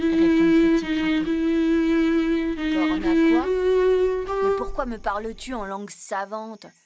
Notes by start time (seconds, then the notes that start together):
0.00 E4
0.82 D#4
1.25 E4
2.57 D#4
3.03 E4
3.42 F#4
4.27 G4